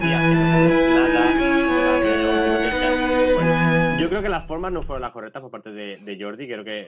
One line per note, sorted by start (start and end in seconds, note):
0.00 0.69 E3
0.00 2.70 E4
0.00 1.36 B4
0.00 0.33 G#5
0.33 0.67 A5
0.68 1.02 E4
0.68 2.03 G#5
1.02 1.36 D#4
1.37 1.68 C#4
1.37 2.71 C#5
1.68 2.01 B3
2.03 2.71 A3
2.03 3.38 F#5
2.70 3.36 B3
2.70 3.37 D#4
2.70 4.06 B4
3.36 4.04 E3
3.36 4.07 B3
3.36 4.08 G#5